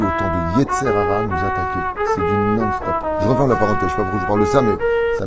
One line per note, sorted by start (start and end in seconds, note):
0.00 0.64 E4
0.67 0.85 F#4
0.85 1.28 G#4
1.30 1.95 F#4
1.96 2.06 G#4
2.06 2.17 A4
2.18 2.59 G#4
2.59 2.81 F#4
2.81 3.03 E4
3.03 3.46 D#4
3.50 4.34 F#4
4.34 4.78 G#4
4.79 5.19 A#4